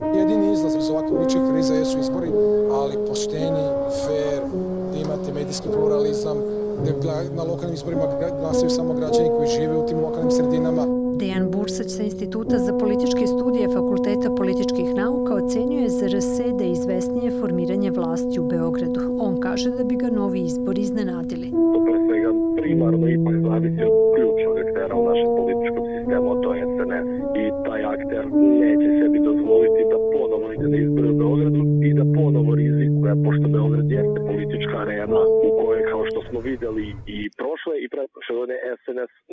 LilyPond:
\new Staff \with { instrumentName = "tuba" } { \time 4/4 \tempo 4 = 53 dis'4 c'4 gis4 cis'4 | fis4 gis4 cis4 cis'8 b8 | ais4 b4 fis4 b4~ | b1~ |
b2. e'4 | e4 a4 ais4 b4 | cis'4 d'4 a4 d4~ | d2 gis4 a4 | }